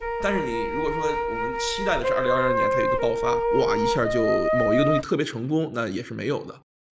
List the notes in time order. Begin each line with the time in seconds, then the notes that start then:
0.00 A#4
2.02 C5
2.98 A#4
4.01 D#5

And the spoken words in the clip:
但是你如果说我们期待的是二零二二年它有一个爆发，哇，一下就某一个东西特别成功，那也是没有的。